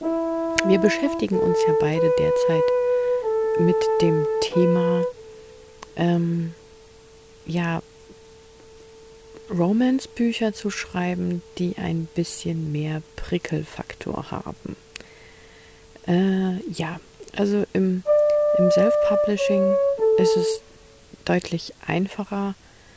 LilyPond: \new Staff \with { instrumentName = "horn" } { \time 4/4 \tempo 4 = 93 e'2 a'4 b'4~ | b'4 a'2 b'4 | a'1~ | a'1~ |
a'1~ | a'1~ | a'1 | d''2 cis''4 a'4 | }